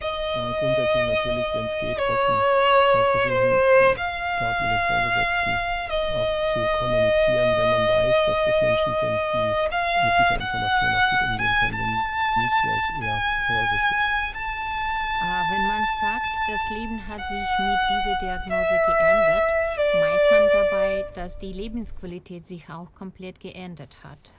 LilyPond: \new Staff \with { instrumentName = "violin" } { \time 4/4 \tempo 4 = 91 dis''2. cis''4~ | cis''4 c''4 f''2~ | f''4 dis''2.~ | dis''2~ dis''8. f''4 fis''16~ |
fis''4~ fis''16 gis''8 a''2 gis''16~ | gis''4.~ gis''16 a''2~ a''16~ | a''2 fis''2 | e''2 d''2 | }